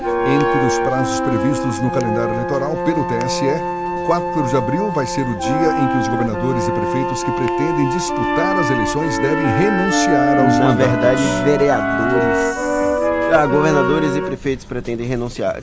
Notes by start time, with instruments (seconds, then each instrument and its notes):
0.00 bassoon A#3, clarinet F4, oboe C#5, flute G5
0.91 bassoon C4, clarinet E4, oboe C5
1.35 flute G#5
1.81 bassoon F3, clarinet F4
2.74 flute A5
5.38 bassoon C4, clarinet E4, flute G5
6.28 bassoon F3, clarinet F4, flute A5
7.16 bassoon F4
8.06 bassoon D4, oboe D5
8.97 bassoon C#4, clarinet E4, oboe A4
9.42 flute G5
9.87 bassoon D4, clarinet D4, flute F5
10.75 bassoon G#3, oboe B4, flute E5
11.21 bassoon F#3
11.65 bassoon G#3, clarinet C#4, oboe F#4
12.10 bassoon A#3
12.54 bassoon B3, clarinet D4, flute D5
12.97 clarinet E4, oboe G#4
13.42 clarinet F#4, oboe A#4, flute C#5
13.49 bassoon F#3